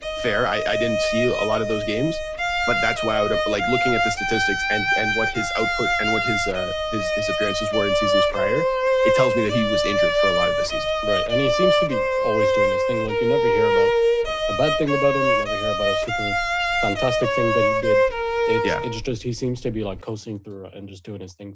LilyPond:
\new Staff \with { instrumentName = "violin" } { \time 4/4 \tempo 4 = 101 dis''1 | f''4 dis''4 f''4 g''4~ | g''4 f''2 dis''4~ | dis''4 d''4 c''2 |
d''2 dis''4 d''4 | c''2 ais'2 | dis''4 cis''4 dis''4 f''4~ | f''8 dis''8 cis''4 c''8 ais'4. | }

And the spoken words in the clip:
fair, I, I didn't see a lot of those games, but that's why I would have, like looking at the statistics and and what his output and what his uh his his appearances were in seasons prior. It tells me that he was injured for a lot of the season. Right. And he seems to be always doing this thing. Like you never hear about a bad thing about him. You never hear about a super fantastic thing that he did. It's Yeah. it's just he seems to be like coasting through and just doing his thing.